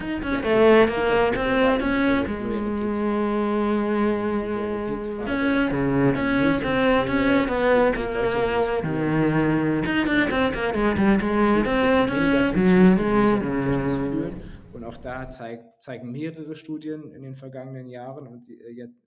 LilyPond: \new Staff \with { instrumentName = "cello" } { \time 4/4 \tempo 4 = 134 dis'8 cis'8 a4 ais4 c'4 | cis'4 gis2.~ | gis2.~ gis8. cis'16~ | cis'8. cis4 cis'4 c'4 cis'16~ |
cis'8. b4 ais2 dis16~ | dis2 dis'8 d'8 c'8 ais8 | gis8 g8 gis4 c'4 cis'4 | fis4 gis4 cis2 | }